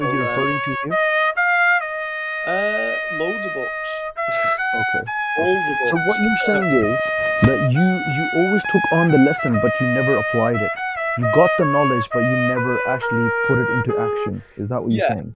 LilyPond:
\new Staff \with { instrumentName = "trumpet" } { \time 4/4 \tempo 4 = 134 cis''2 dis''4 f''4 | dis''1~ | dis''4~ dis''16 e''4 fis''4 gis''8.~ | gis''4~ gis''16 fis''4. e''8 dis''8.~ |
dis''4~ dis''16 fis''2 gis''8.~ | gis''16 fis''8. e''16 dis''2~ dis''16 e''8 | fis''8 e''8 dis''4 cis''4 dis''4 | b'4 ais'2 gis'4 | }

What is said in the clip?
are So, you referring to here? Uh, loads of books. Okay. All the books. So what you're saying is that you you always took on the lesson, but you never applied it. You got the knowledge, but you never actually put it into action. Is that what you're yeah, saying?